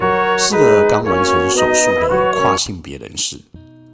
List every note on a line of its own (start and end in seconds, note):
0.00 0.52 F#3
0.00 0.52 F#4
0.00 0.51 A#4
0.00 0.51 C#5
0.51 1.04 G#3
0.51 1.04 D#4
0.51 1.05 G#4
0.51 1.03 B4
1.04 1.53 A#3
1.04 1.56 C#4
1.04 1.82 F#4
1.04 1.56 C#5
1.53 2.05 B3
1.53 1.95 D#4
1.53 2.08 D#5
1.82 2.33 B4
1.96 2.09 E4
2.09 2.58 F#3
2.09 2.35 F#4
2.09 2.58 C#5
2.33 2.58 C#4
2.33 2.58 A#4